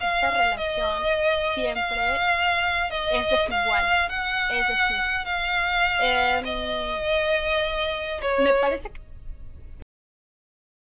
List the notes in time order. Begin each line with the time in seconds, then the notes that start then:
0.00 F5
0.57 D#5
1.74 F5
2.90 D#5
3.50 F5
4.09 F#5
5.25 F5
6.44 D#5
8.21 C#5